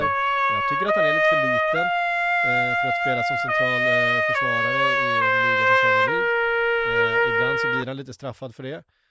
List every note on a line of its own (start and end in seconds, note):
0.00 0.87 C#5
0.87 1.74 D#5
1.74 3.48 F5
3.48 4.34 D#5
4.34 5.21 C#5
5.21 6.07 C5
6.07 7.81 A#4